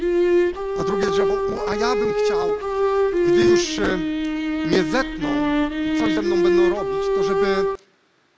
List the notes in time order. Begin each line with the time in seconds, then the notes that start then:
0.00 F4
0.55 G4
1.57 G#4
2.61 G4
3.12 F4
3.64 D#4
5.20 D4
5.70 D#4
6.23 F4
6.76 G4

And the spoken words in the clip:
A drugie drzewo, a ja bym chciał, gdy już e, mnie zetną i coś ze mną będą robić, to żeby,